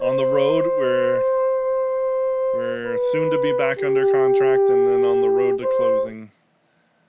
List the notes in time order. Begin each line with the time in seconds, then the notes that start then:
0.00 C5
2.83 B4
3.76 G4
5.61 C5